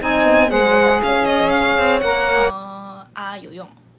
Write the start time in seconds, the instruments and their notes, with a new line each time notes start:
0.00 cello C4, saxophone D#4, horn D#5, violin G#5
0.48 cello G#3, saxophone G#4, horn C5, violin F#5
1.02 cello C#4, horn C#5, violin F5
1.25 violin D#5
1.49 violin F5
1.78 cello C4
2.00 cello A#3, saxophone A#4, violin F#5